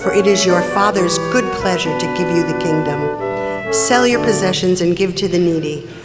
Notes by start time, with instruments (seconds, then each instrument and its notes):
0.00 tuba A#3, trombone C#4, horn C#5, trumpet F#5
0.25 trumpet E5
0.46 tuba B3, trombone D4, trumpet D5
0.69 trombone F#4, horn B4
0.93 tuba E3, trombone G4, trumpet C#5
1.38 tuba F#3, trombone F#4, horn A#4
1.60 trombone E4, trumpet B4
1.84 tuba B3, trombone D4, horn F#4
2.97 tuba A3
3.17 tuba G3, horn B4, trumpet E5
3.63 tuba A3, trombone C#4, horn A4
3.88 horn G4
4.10 tuba D3, trombone A3, horn F#4, trumpet D5